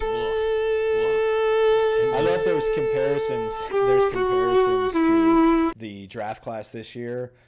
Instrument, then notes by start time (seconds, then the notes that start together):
violin
0.00 A4
3.71 G4
4.14 F#4
4.93 E4